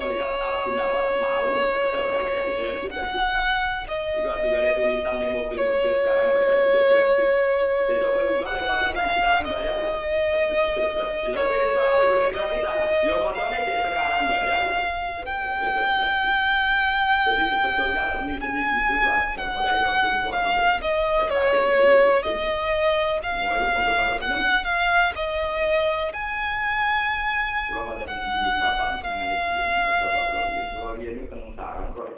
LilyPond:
\new Staff \with { instrumentName = "violin" } { \time 4/4 \tempo 4 = 62 cis''2. fis''4 | dis''4.~ dis''16 cis''2~ cis''16~ | cis''8. fis''8 f''8 dis''2 cis''16~ | cis''8. dis''4 f''2 g''16~ |
g''2. gis''4 | fis''4 f''8 dis''8 cis''4 dis''4 | f''4 fis''8 f''8 dis''4 gis''4~ | gis''4 fis''4 f''2 | }